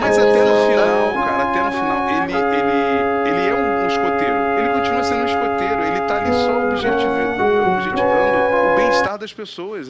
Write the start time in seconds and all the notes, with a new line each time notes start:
0.00 G#3 D#4 C5 G#5
1.14 C#4 F4 C#5
1.72 F#4
2.32 G#4 F5
6.24 B3
6.81 A#3 C#4 F#5
7.38 G#3 F#4
7.64 F#3
7.93 C#4 B4 G#5
8.51 F4